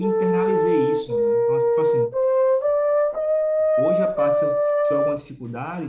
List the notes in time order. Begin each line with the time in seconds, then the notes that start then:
0.00 A4
1.08 A#4
2.12 C5
2.61 D5
3.14 D#5
4.16 D5